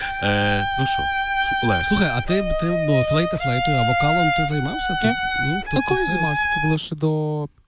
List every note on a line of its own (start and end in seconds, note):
0.00 2.26 G5
2.27 3.40 D#5
3.40 4.50 F5
4.50 5.63 F#5
5.66 6.77 G#5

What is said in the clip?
Е, ну що, Олег, Слухай, а ти, ти бо, флейта флейтою, а вокалом ти займався? Ти, ні? Ну, Тобто коли це- займався, це було ще до